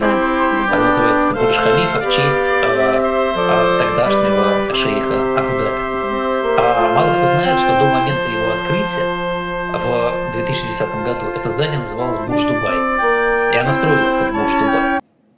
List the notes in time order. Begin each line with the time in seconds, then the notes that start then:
0.00 C4 E4 G4 C5
0.67 B3 D4 D5
1.33 A3 A4 C5 F5
2.00 B3 G4 D5
2.71 C4 E5
3.03 C5
3.34 F3 A4 D5
4.04 G3 G4 B4
4.69 C3 C5 E5
6.09 C4
6.42 A#3
6.73 A3 F4 F5
7.06 F3
7.42 C4 G5
7.76 E4
8.08 F3 F4 A5
10.95 F4
11.97 E4
12.27 D4 D5
12.66 C4
12.97 A#3 G5
13.64 C4 E4 C5
14.32 C#4 C#5 A5
14.66 G5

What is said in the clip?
Да, да. Она называется Бурдж-Халифа в честь э, э, тогдашнего шейха Абу-Даби. Угу. А мало кто знает, что до момента его открытия в 2010 году это здание называлось Бурдж-Дубай. И оно строилось как Бурдж-Дубай.